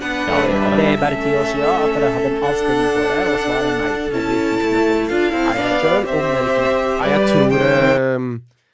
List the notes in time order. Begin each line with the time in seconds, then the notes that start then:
0.00 B3 D4 B4 F#5
0.26 A3
0.49 G3 E5
0.96 A3 C#4 A4
2.41 D4 F#5
4.10 C#4 E4 A5
4.62 A3
5.07 D4 F4 F5
5.30 C4 E4
5.56 B3 D4 D5
5.80 G4
6.04 C4 C5 E5
7.01 G3 B4 D5
7.49 D#3 C5 G5
7.76 C4